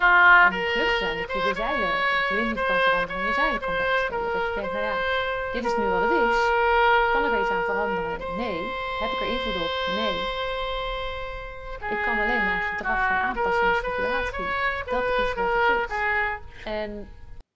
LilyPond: \new Staff \with { instrumentName = "oboe" } { \time 4/4 \tempo 4 = 117 f'4 ais'4. c''8 cis''4~ | cis''4 c''4 cis''4 c''4 | ais'4 c''2 ais'4~ | ais'1 |
c''1~ | c''2. gis'4~ | gis'4 fis'4 ais'4 b'4 | cis''4 b'4 ais'4 gis'4 | }